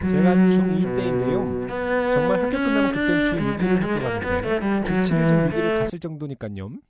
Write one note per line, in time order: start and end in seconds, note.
0.02 0.84 F#3
0.84 1.68 B2
1.68 2.53 B3
2.53 2.94 C#4
2.94 3.36 D4
3.38 3.59 G#3
3.60 3.81 F#3
3.81 4.00 G#3
4.00 4.21 A#3
4.23 4.43 B3
4.43 4.61 A3
4.61 4.82 G3
4.87 5.08 F#3
5.08 5.50 E3
5.51 5.90 A3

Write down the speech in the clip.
제가 중2 때인데요. 정말 학교 끝나면 그땐 주 6일을 학교 갔는데 주 7일 중 6일을 갔을 정도니까요.